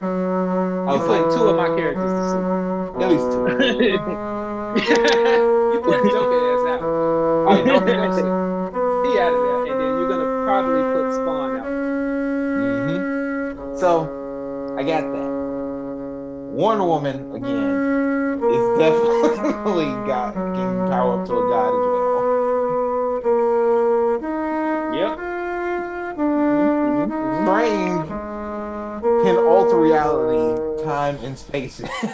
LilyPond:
\new Staff \with { instrumentName = "bassoon" } { \time 4/4 \tempo 4 = 62 fis4 e4 fis4 b,4 | gis4 ais4 b4 e4 | fis4 b4 c'2 | cis'2 cis2~ |
cis2 cis'4 ais4 | gis4 fis4 b2 | ais4 dis'4 f'4 d'4 | dis'4 gis4 ais4 dis4 | }